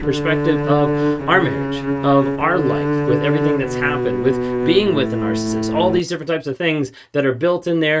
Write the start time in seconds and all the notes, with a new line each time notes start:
0.01 D3
1.19 C#3
2.41 D3
3.61 B2
4.82 A2